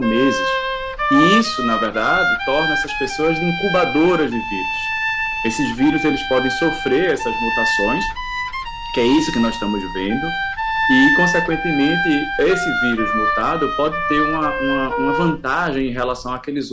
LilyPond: \new Staff \with { instrumentName = "oboe" } { \time 4/4 \tempo 4 = 125 c''2 d''4 dis''4 | f''4 g''4 gis''8 g''4.~ | g''4 a''2. | g''2. a''4~ |
a''4 b''8. c'''16 ais''2~ | ais''4 g''4 a''2 | g''2 f''4 d''4 | dis''4 d''4 c''4 ais'4 | }